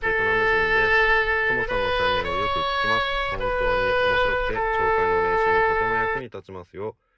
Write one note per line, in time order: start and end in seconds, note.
0.02 1.67 A4
1.67 2.24 B4
2.24 3.37 C#5
3.39 4.52 B4
4.54 6.21 A4